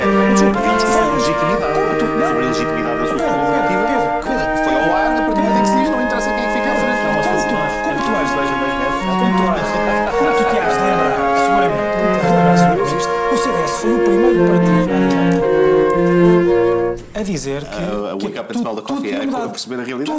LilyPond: <<
  \new Staff \with { instrumentName = "flute" } { \time 4/4 \tempo 4 = 113 d''4 f''4 d''4 dis''4~ | dis''2 f''2 | g''2 ais''4 gis''4~ | gis''1~ |
gis''4 ais''4 gis''4 fis''4~ | fis''4 f''4 dis''4 f''4 | cis''2. c''4 | ais'4 c''2 cis''4 | }
  \new Staff \with { instrumentName = "viola" } { \time 4/4 ais'4 c''4 ais'2~ | ais'1~ | ais'2. c''4~ | c''2. cis''4~ |
cis''2 c''4 cis''4 | dis''4 cis''4 c''2 | ais'2 f'4. dis'8 | cis'4 fis'4 f'2 | }
  \new Staff \with { instrumentName = "trombone" } { \time 4/4 g'4 f'2 g'4~ | g'2 d'2 | dis'1~ | dis'2. f'4~ |
f'4 fis'8 f'8 dis'4 ais'4 | gis'2. a'4 | f'2 ais4 a4 | ais2~ ais8 a8 ais4 | }
  \new Staff \with { instrumentName = "cello" } { \time 4/4 g4 a4 ais4 dis4~ | dis2 ais2 | dis'2 g4 gis4~ | gis2. cis'4~ |
cis'4 fis4 gis4 ais4 | c'4 cis'4 gis8 fis8 f4 | ais2. f4 | fis8 f8 dis4 f4 ais,4 | }
>>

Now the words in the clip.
Espera, espera. Desculpa, havia um discurso sobre legitimidade, tu, não, sobre a legitimidade da solução Pedro, governativa, Pedro, Pedro, que foi ao ar, a partir do momento em que se diz, não interessa quem é que fica à frente. Então, como tu, como tu és, dois em dois meses, já como tu como tu te has de lembrar, seguramente, como te has de lembrar, seguramente, o CDS foi o primeiro partido à direita a dizer que. A, a única principal da é a perceber a realidade.